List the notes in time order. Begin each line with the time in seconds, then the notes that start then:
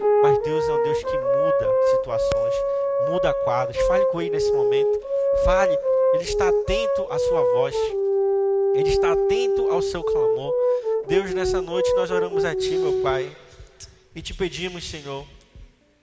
0.00 G#4
0.40 A#4
1.03 C5
1.22 C#5
1.63 C5
2.09 C#5
3.74 C5
4.17 G#4
5.01 C#5
5.82 C5
6.24 G#4
6.64 C#5
7.07 B4
7.70 A4
7.89 G4
10.00 A4
10.44 B4
10.83 A4
11.06 G4
11.25 F#4
11.69 B4
12.08 A4
12.30 G4
12.48 F#4